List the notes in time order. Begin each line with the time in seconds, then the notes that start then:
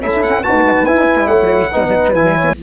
0.00 C#4 E4 A4 E5
0.22 F#5
0.43 D#4 F#4 B4 A5
0.85 E4 G#5
1.26 A3 C#5 F#5
1.71 B3 D#4 B4
2.13 E3 E4 G#5
2.35 C#5